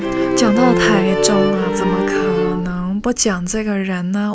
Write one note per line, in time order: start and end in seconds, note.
0.00 0.56 C3
0.00 0.52 E4
0.00 0.54 G4
0.00 1.05 C5
0.54 0.82 F3
0.54 1.06 F4
0.54 1.83 A4
0.82 1.04 E3
1.04 1.56 D3
1.04 1.61 F#4
1.04 1.57 D5
1.57 2.09 G3
1.57 2.67 D4
1.57 2.09 A#4
1.83 2.34 G4
2.10 2.63 D3
2.10 2.65 A4
2.34 2.61 F#4